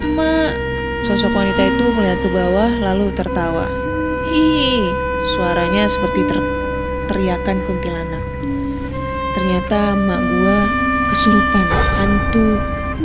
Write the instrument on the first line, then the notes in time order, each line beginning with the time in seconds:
oboe
0.00 A#4
3.25 B4
8.92 C5
9.70 D5